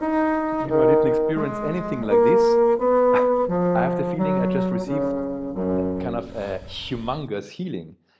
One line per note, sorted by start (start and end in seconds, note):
0.00 0.68 D#4
0.68 1.34 D#3
1.34 2.04 G#3
2.09 2.78 A#3
2.78 3.48 B3
3.48 4.17 F3
4.17 4.85 F#3
4.85 5.54 C#3
5.54 6.24 F#2